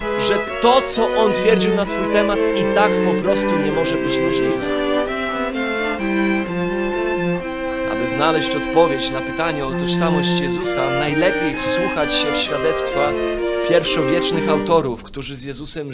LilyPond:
<<
  \new Staff \with { instrumentName = "violin" } { \time 4/4 \tempo 4 = 130 e''2 dis''2 | e''8 d''8 c''2 b'4 | c''2 d''4 e''4 | f''4 g''4 a''2 |
g''1~ | g''4 a''2 f''4 | g''4 gis''4 g''8 f''8 dis''4 | f''8 dis''8 d''4 c''4 ais'4 | }
  \new Staff \with { instrumentName = "violin" } { \time 4/4 b'4 cis''4 b'4. a'8 | b'4 a'2 g'4~ | g'1 | c''1~ |
c''1~ | c''2. d''4 | ais'4 c''4 d''4 c''4~ | c''4 ais'4 g'2 | }
  \new Staff \with { instrumentName = "viola" } { \time 4/4 gis'4 fis'2. | e'2 dis'4 d'4 | e'2 d'4 c'4~ | c'8 d'8 e'4 f'2 |
e'1~ | e'4 f'2. | dis'2 d'4 g'4 | f'2 dis'4 d'4 | }
  \new Staff \with { instrumentName = "cello" } { \time 4/4 gis4 ais4 b4 fis4 | gis4 a8 g8 fis4 g4 | c2 b4 c'8 b8 | a4 g4 f8 g8 a8 f8 |
c'1~ | c'4 f2 ais4 | dis'8 d'8 c'4 b4 c'8 ais8 | a4 ais4 c'4 g4 | }
>>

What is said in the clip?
że to, co on twierdził na swój temat, i tak po prostu nie może być możliwe. Aby znaleźć odpowiedź na pytanie o tożsamość Jezusa, najlepiej wsłuchać się w świadectwa pierwszowiecznych autorów, którzy z Jezusem